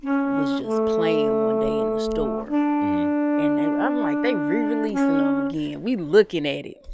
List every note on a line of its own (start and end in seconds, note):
0.00 0.60 C#4
0.60 2.44 A3
2.46 4.90 D4
4.90 5.51 C#4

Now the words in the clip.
was just playing one day in the store hmm and they, I'm like, they re-releasing them again. We looking at it.